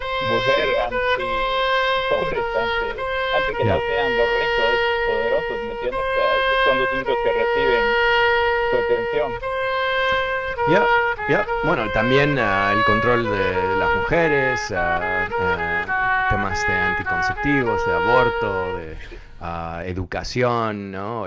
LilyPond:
\new Staff \with { instrumentName = "oboe" } { \time 4/4 \tempo 4 = 102 c''4. b'8 c''2 | ais'4 c''4 ais'2~ | ais'2 c''2 | ais'1 |
c''2 ais'4 gis'8 ais'8 | c''4 cis''4. b'8 ais'4 | gis'4 fis'8 gis'8 ais'8 gis'8 fis'4 | gis'4 fis'8 gis'8 ais'2 | }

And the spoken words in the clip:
mujer, anti pobres, anti, anti que no sean los ricos, poderosos, ¿me entiendes? son los únicos que reciben su atención. Ya, ya. Bueno, también uh, el control de las mujeres, uh, temas de anticonceptivos, de aborto, de educación, ¿no?